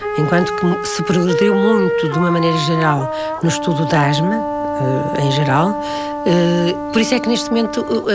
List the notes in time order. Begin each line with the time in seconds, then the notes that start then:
0.00 G#4
1.27 A#4
2.11 F4
2.99 D#4
3.42 D4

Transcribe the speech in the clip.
Enquanto que se progrediu muito, de uma maneira geral, no estudo da asma, uh, em geral, uh, por isso é que neste momento